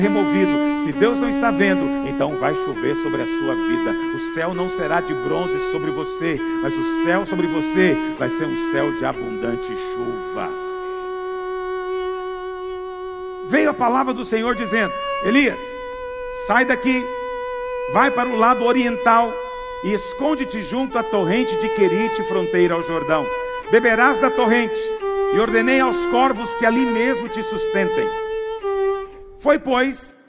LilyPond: \new Staff \with { instrumentName = "violin" } { \time 4/4 \tempo 4 = 66 d'4 cis'4. fis'8 e'4~ | e'4 fis'2 e'4 | dis'4 e'4 fis'2~ | fis'1 |
cis''4 b'2.~ | b'2. a'4~ | a'4 b'4 a'4. g'8 | f'4 ais'4 a'4. g'8 | }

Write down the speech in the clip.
removido, se Deus não está vendo, então vai chover sobre a sua vida. O céu não será de bronze sobre você, mas o céu sobre você vai ser um céu de abundante chuva. Veio a palavra do Senhor dizendo: Elias, sai daqui, vai para o lado oriental e esconde-te junto à torrente de Querite, fronteira ao Jordão. Beberás da torrente, e ordenei aos corvos que ali mesmo te sustentem. Foi, pois,